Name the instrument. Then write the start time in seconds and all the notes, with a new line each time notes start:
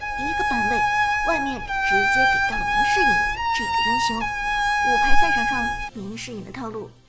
violin
0.00 G#5
1.67 G5
2.52 G#5
3.36 A#5
4.20 G#5